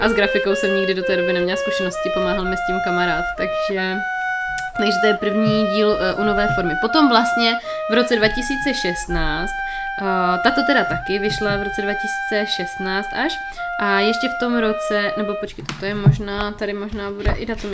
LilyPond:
\new Staff \with { instrumentName = "clarinet" } { \time 4/4 \tempo 4 = 124 ais'8 c''8 cis''4 c''4 cis''4 | dis''4 f''2 dis''8. fis''16~ | fis''4.~ fis''16 f''4 dis''4~ dis''16~ | dis''8. f''4 fis''8 f''4. dis''16~ |
dis''8. gis''2 g''4~ g''16~ | g''8. f''2 g''4~ g''16~ | g''1 | f''2 dis''2 | }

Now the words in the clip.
A s grafikou jsem nikdy do té doby neměla zkušenosti, pomáhal mi s tím kamarád, takže takže to je první díl uh, u nové formy. Potom vlastně v roce 2016, uh, tato teda taky vyšla v roce 2016 až, a ještě v tom roce, nebo počkejte, to je možná, tady možná bude i datum,